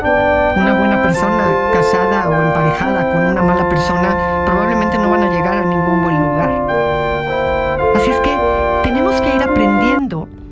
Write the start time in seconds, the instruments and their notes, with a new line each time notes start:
0.00 tuba B3, trombone D4, horn D5, trumpet G5
0.58 tuba C4, trombone E4, horn C5
1.13 tuba F3, trombone F4, trumpet A5
1.43 tuba G3
1.66 tuba A3
2.22 tuba A#3, horn D5
2.29 trumpet G5
2.80 tuba C4, trombone E4, horn C5
3.35 tuba F3, trombone F4, trumpet A5
5.04 tuba F4
5.84 tuba E4
6.10 tuba D4
6.16 horn D5
6.41 tuba C4
6.67 tuba A#3, trumpet G5
7.26 trombone E4, horn C5
7.77 tuba A3, trombone F4, trumpet F5
8.08 trumpet G5
8.34 tuba A#3, horn D5
8.90 tuba C4, trombone E4, horn C5
9.45 tuba D4, trombone F4, trumpet F5
9.74 horn B4